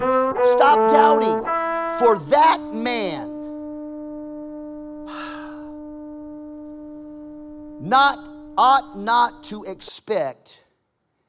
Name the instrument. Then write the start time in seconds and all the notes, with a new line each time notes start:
trombone
0.00 C4
0.37 B3
0.70 A3
1.46 E4
2.19 D4